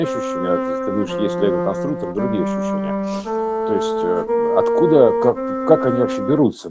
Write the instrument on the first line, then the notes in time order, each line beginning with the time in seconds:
bassoon
0.01 C4
1.07 F3
2.16 G3
3.24 A3
4.26 A#3
5.33 C4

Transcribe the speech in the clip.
ощущения, а если ты будешь есть лего-конструктор, другие ощущения. То есть э, откуда, как, как они вообще берутся,